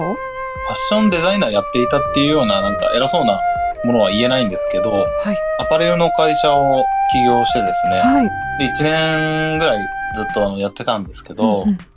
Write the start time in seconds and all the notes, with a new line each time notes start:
0.00 C5
1.52 D5
2.24 D#5
2.99 F5
3.75 D#5
4.50 D5
5.24 D#5
6.02 F5
6.75 G5
7.49 F5
8.22 G5